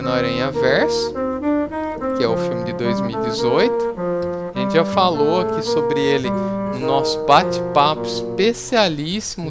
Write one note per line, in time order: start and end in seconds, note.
0.00 0.53 C4
0.53 1.10 A#3
1.14 1.40 C4
1.40 1.68 D4
1.70 1.98 D#4
2.00 2.26 C4
2.26 2.82 F3
2.82 3.11 G3
3.11 3.37 A3
3.37 3.93 A#3
3.96 4.53 F3
4.53 5.10 G3
5.13 5.64 A3
5.64 6.21 A#3
6.22 6.79 G3
6.79 7.36 D#3
7.36 7.92 F3
7.92 8.49 A#2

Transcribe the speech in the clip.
no Aranha Verso, que é o filme de 2018. Gente já falou aqui sobre ele no nosso bate-papo especialíssimo